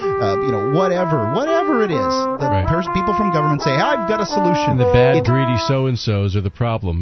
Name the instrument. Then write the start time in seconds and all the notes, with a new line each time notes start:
trombone
0.00 G4
0.95 E4
1.46 G4
1.92 C4
2.40 D4
2.64 E4
2.85 F4
3.60 E4
4.29 D4
4.76 B3
5.27 E4